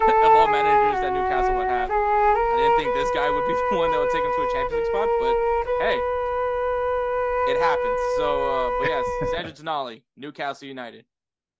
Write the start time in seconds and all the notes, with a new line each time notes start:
0.00 A4
0.45 G#4
0.92 F#4
1.88 G#4
2.34 A#4
2.82 B4
4.70 A#4
5.65 B4